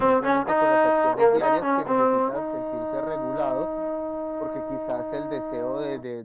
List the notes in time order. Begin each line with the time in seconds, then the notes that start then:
0.00 C4
0.22 C#4
0.48 D#4
1.17 A#3
1.40 D#4
1.61 C#4
1.87 C4
2.32 D#4